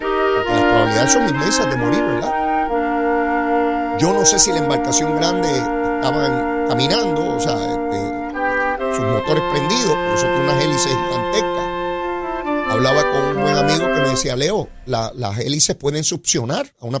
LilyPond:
<<
  \new Staff \with { instrumentName = "flute" } { \time 4/4 \tempo 4 = 135 dis''4 f''4 g''4 gis''4~ | gis''4 g''4 f''2~ | f''4 g''4 f''2~ | f''1~ |
f''2~ f''8. g''4 e''16~ | e''8. a''2.~ a''16~ | a''1~ | a''4 g''4 f''4 e''4 | }
  \new Staff \with { instrumentName = "oboe" } { \time 4/4 ais'2. c''4 | ais'1~ | ais'1~ | ais'1~ |
ais'2~ ais'8. g'4 c''16~ | c''1~ | c''1 | d''2 c''8 b'8 c''4 | }
  \new Staff \with { instrumentName = "clarinet" } { \time 4/4 g'4 f'4 dis'2 | f'4 dis'4 d'2~ | d'4 dis'4 d'2~ | d'1~ |
d'2.~ d'8. g'16~ | g'8. f'2.~ f'16~ | f'1~ | f'4 g'2. | }
  \new Staff \with { instrumentName = "bassoon" } { \time 4/4 dis'4 d'4 cis'4 c'4 | d'4 dis'4 ais2~ | ais4 dis4 ais2~ | ais1~ |
ais2~ ais8. b4 c'16~ | c'8. f2.~ f16~ | f2. f'8 e'8 | d'8 c'8 b4 g4 c'4 | }
>>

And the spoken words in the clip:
porque las probabilidades son inmensas de morir, ¿verdad? Yo no sé si la embarcación grande estaban caminando, o sea, este, eh, sus motores prendidos, porque eso tiene unas hélices gigantescas. Hablaba con un buen amigo que me decía, Leo, las hélices pueden succionar a una